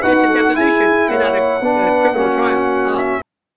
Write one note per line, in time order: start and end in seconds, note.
0.00 0.55 D#4
0.00 0.53 F#4
0.00 0.27 B4
0.00 0.55 F#5
0.27 0.53 A4
0.53 1.60 E4
0.53 1.08 E4
0.53 1.09 G#4
0.53 1.08 G#5
1.08 1.60 A#3
1.08 1.62 C#5
1.08 2.95 F#5
1.60 2.12 B3
1.60 2.15 D4
1.60 2.14 B4
2.12 3.19 A#3
2.12 3.22 C#4
2.12 3.21 F#4
2.97 3.22 E5